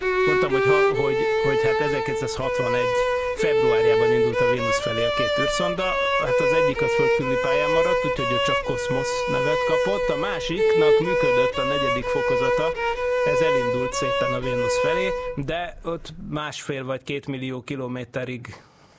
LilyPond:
\new Staff \with { instrumentName = "violin" } { \time 4/4 \tempo 4 = 125 fis'4 g'4 a'2~ | a'4 b'2 a'4~ | a'4 b'8 cis''8 d''2 | cis''4 b'4 ais'4 b'4~ |
b'4 cis''4 b'2~ | b'2 a'4 b'4 | cis''4 b'4. ais'8 b'4~ | b'4 cis''4 b'2 | }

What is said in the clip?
Mondtam, hogy, ha, hogy, hogy hát 1961 februárjában indult a Vénusz felé a két űrszonda, hát az egyik az földkörüli pályán maradt, úgyhogy ő csak Cosmos nevet kapott, a másiknak működött a negyedik fokozata, ez elindult szépen a Vénusz felé, de ott másfél vagy két millió kilométerig